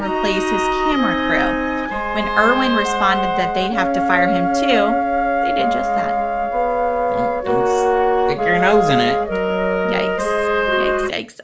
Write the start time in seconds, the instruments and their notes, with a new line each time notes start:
0.00 bassoon D#4, clarinet F#4, oboe D#5, flute A#5
0.95 bassoon C4, clarinet D#4, flute G#5
1.89 bassoon G#3, clarinet G#4, oboe C5
2.82 flute F#5
3.70 bassoon C#4, oboe C#5, flute F5
5.57 bassoon G#3
6.50 bassoon B3
7.42 bassoon A#3, clarinet F#4, flute F#5
8.35 bassoon G#3, clarinet G#4, flute F5
9.25 bassoon F#3, clarinet A#4, flute D#5
10.16 bassoon G#3, clarinet G#4, oboe C5
10.67 clarinet F#4